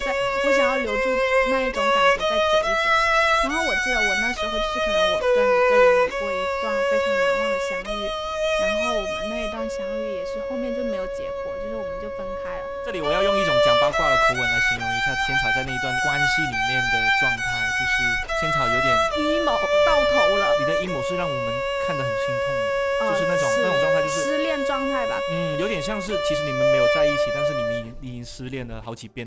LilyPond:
\new Staff \with { instrumentName = "violin" } { \time 4/4 \tempo 4 = 69 cis''4 c''4 cis''8 dis''8 e''4 | fis''4 dis''4 b'4 cis''4~ | cis''4 dis''2 cis''4~ | cis''2. d''4 |
e''8 fis''8 g''4 fis''4 g''4 | fis''4 e''4 d''2 | cis''1~ | cis''2 d''2 | }